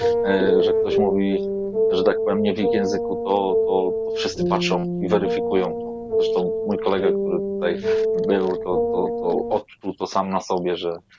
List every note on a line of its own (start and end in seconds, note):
0.00 0.43 A#3
0.44 0.88 A3
0.89 1.72 G3
1.72 2.59 A3
2.60 3.47 A#3
3.47 4.34 A3
4.37 5.22 F3
5.22 6.09 A#3
6.09 6.96 A3
6.98 7.81 G3
7.81 8.68 A3
8.71 9.58 A#3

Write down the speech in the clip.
e, że ktoś mówi że tak powiem, nie w ich języku, to, to, to wszyscy patrzą i weryfikują to. Zresztą mój kolega, który tutaj był, to, to, to odczuł to sam na sobie, że,